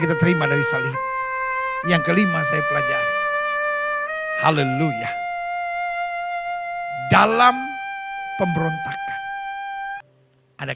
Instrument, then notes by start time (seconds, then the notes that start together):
trumpet
0.00 A#4
0.93 C5
1.83 D5
4.07 D#5
4.57 F5
7.30 G5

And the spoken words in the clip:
yang kita terima dari salib. Yang kelima saya pelajari. Haleluya. Dalam pemberontakan ada